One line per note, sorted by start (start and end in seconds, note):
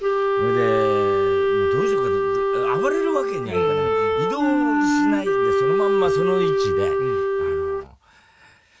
0.00 3.48 G4
3.50 4.36 A4
4.36 5.22 D4
5.22 7.83 G4